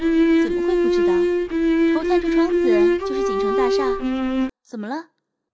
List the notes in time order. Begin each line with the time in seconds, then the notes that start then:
0.00 E4
0.48 F4
1.50 E4
2.02 F4
2.23 E4
2.50 F4
2.99 G4
3.99 C4